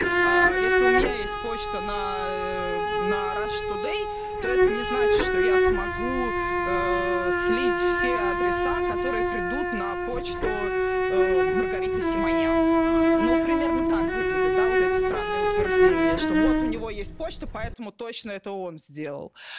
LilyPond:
\new Staff \with { instrumentName = "cello" } { \time 4/4 \tempo 4 = 115 f'4 fis'4 gis'2~ | gis'1~ | gis'8 fis'8 gis'4 fis'4 f'4~ | f'1~ |
f'1 | fis'2. e'4~ | e'2. fis'4~ | fis'4 gis'4 fis'8 e'8 dis'4 | }